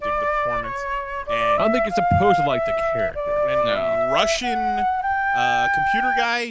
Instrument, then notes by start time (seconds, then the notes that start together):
flute
0.00 D5
0.62 C#5
1.26 D5
1.57 E5
1.89 F5
2.48 E5
3.14 D5
3.75 E5
4.40 F#5
5.02 G5